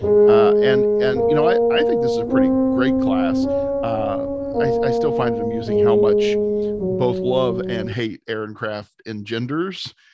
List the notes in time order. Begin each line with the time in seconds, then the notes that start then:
0.02 G#3
1.15 A#3
2.30 C4
3.43 C#4
4.54 A#3
5.66 G#3
6.79 F#3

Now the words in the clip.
Uh, and and you know I, I think this is a pretty great class. Uh, I, I still find it amusing how much both love and hate Aaron Craft engenders,